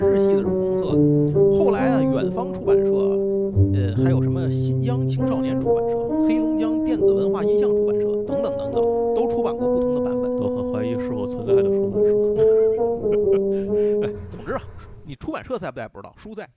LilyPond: \new Staff \with { instrumentName = "tuba" } { \time 4/4 \tempo 4 = 136 g4 fis4 d4 g4 | c'4 fis4 g2 | g,4 c2~ c8. c'16~ | c'8. ais4 dis'2 g16~ |
g8. gis2 cis'4 ais16~ | ais4.~ ais16 b2~ b16~ | b2 g4 gis4 | a4 ais8 gis8 g4 gis4 | }